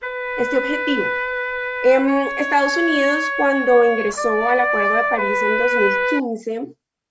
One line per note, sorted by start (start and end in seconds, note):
0.02 2.06 B4
2.06 4.13 C#5
4.16 5.17 D5
5.17 6.20 B4